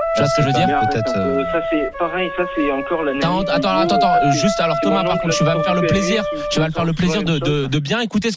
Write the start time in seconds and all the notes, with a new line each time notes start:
0.00 E5
0.46 F#5
0.96 E5
1.92 C#5
3.37 D5
3.62 E5
3.86 F5
4.34 E5
5.26 D5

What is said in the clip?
Tu vois ce que je veux c'est dire peut-être, euh, Ça c'est pareil, ça c'est encore l'analyse. Attends, attends, niveau, attends, attends, juste alors c'est Thomas, par contre, tu vas me faire le plaisir, tu vas me faire le plaisir de, la de, de bien écouter ce